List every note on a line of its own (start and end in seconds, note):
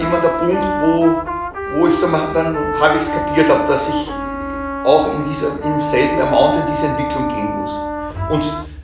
0.01 0.51 E4
0.51 1.01 D4
1.01 1.26 E4
1.26 1.51 F4
1.54 2.53 G4
2.53 3.04 A4
3.04 4.06 D4
4.08 5.60 C#4
5.60 8.14 D4
8.14 8.65 E4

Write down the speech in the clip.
immer der Punkt, wo, wo ich dann halbwegs kapiert habe, dass ich auch in dieser, im selben Amount in diese Entwicklung gehen muss. Und